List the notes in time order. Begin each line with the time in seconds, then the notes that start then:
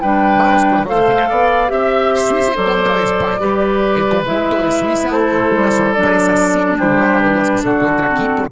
0.00 G3 D4 B4 G5
0.87 A3 A4 C5 F5
1.29 B3 D5
1.68 C4 G4 E5
2.14 C5
2.54 F#3 A4 D5
3.39 G3 G4 B4
4.23 G#3 E4 E5
5.09 A3 A4 C5
5.56 G3
5.92 F#3 D4 D5
6.77 G3 G4 C5
7.20 B4
7.63 D3 F#4 A4
8.08 C4